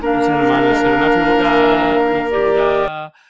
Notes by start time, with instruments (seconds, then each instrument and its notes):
0.00 bassoon A#3, clarinet D4, oboe A#4, flute F5
2.31 clarinet G4, flute D5